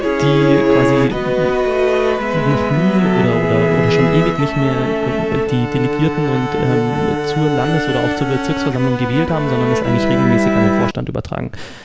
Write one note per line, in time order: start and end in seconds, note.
0.00 0.56 C#4
0.00 1.11 E4
0.00 1.10 G#4
0.00 1.09 C#5
0.56 1.11 C#3
1.10 1.64 B3
1.10 2.20 F#4
1.10 3.01 B4
1.10 2.19 D#5
1.64 2.18 A3
2.18 2.73 G#3
2.18 4.38 B3
2.18 5.48 E5
2.75 3.30 F#3
3.02 3.26 A4
3.26 4.38 E3
3.26 4.35 G#4
4.37 5.46 A3
4.37 5.47 C#4
4.37 8.74 A4
5.46 7.65 D3
5.46 9.83 D4
5.46 9.83 F#5
7.66 8.19 D4
8.19 8.74 C#4
8.75 9.29 B3
8.75 10.91 B4
9.30 9.84 A3
9.83 10.91 G3
9.83 10.91 E4
9.83 10.91 E5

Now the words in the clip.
die quasi noch nie oder, oder, oder schon ewig nicht mehr die Delegierten und ähm, zur Landes- oder auch zur Bezirksversammlung gewählt haben, sondern es eigentlich regelmäßig an den Vorstand übertragen.